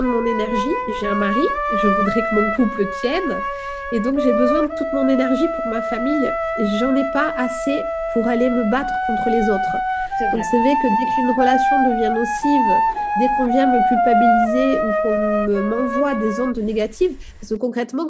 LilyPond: \new Staff \with { instrumentName = "flute" } { \time 4/4 \tempo 4 = 116 b'2 cis''4 d''4 | e''4 cis''2. | d''4 e''2.~ | e''1~ |
e''4 fis''2~ fis''8 g''8 | a''2 g''4 fis''8 gis''8 | a''4 gis''4 fis''4 f''4 | dis''2 cis''2 | }